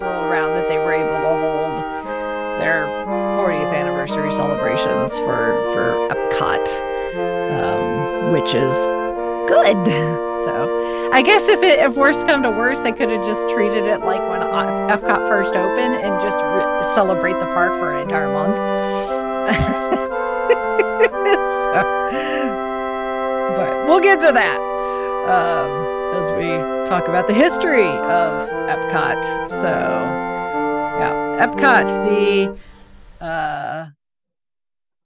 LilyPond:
<<
  \new Staff \with { instrumentName = "clarinet" } { \time 4/4 \tempo 4 = 59 ais'2 c''4 d''4 | dis''4 d''4 c''2~ | c''4 d''2~ d''8. ais'16~ | ais'8. d''4 e''4 f''8 a''8 g''16~ |
g''8. e''4 d''4 e''4 f''16~ | f''8. g''4 e''2~ e''16 | d''2 e''4 f''4 | g''4 f''2 ais'4 | }
  \new Staff \with { instrumentName = "flute" } { \time 4/4 g'2 gis'2 | ais'8 c''8 ais'2 a'4 | c''4 ais'2~ ais'8. f'16~ | f'8. ais'2 c''4 d''16~ |
d''8. c''4 b'4 c''4~ c''16~ | c''8. d''4 c''2~ c''16 | d''2 c''2 | ais'4 a'2 g'4 | }
  \new Staff \with { instrumentName = "saxophone" } { \time 4/4 dis'2. f'4 | dis'8 c'8 d'8 f'8 g'4 f'4~ | f'2.~ f'8. d'16~ | d'8. f'4 g'4 f'8 e'8 d'16~ |
d'8. e'8 f'8 g'2 a'16~ | a'8. g'2.~ g'16~ | g'2. c'8 d'8 | e'4 c'4 d'2 | }
  \new Staff \with { instrumentName = "bassoon" } { \time 4/4 dis2 gis4 g8 f8 | g8 a8 ais4 dis4 f4 | a4 ais2~ ais8. ais,16~ | ais,8. ais4 a8 g8 a4 b16~ |
b8. c'4 g4 c'4 b16~ | b16 a8 b4 c'2~ c'16 | b2 c'8 b8 a4 | e4 f4 d4 g4 | }
>>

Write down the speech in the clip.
rolled around that they were able to hold their 40th anniversary celebrations for for Epcot, um, which is good. So, I guess if it if worse come to worse, they could have just treated it like when Epcot first opened and just re- celebrate the park for an entire month. so, but we'll get to that um, as we talk about the history of Epcot. So, yeah, Epcot, the uh,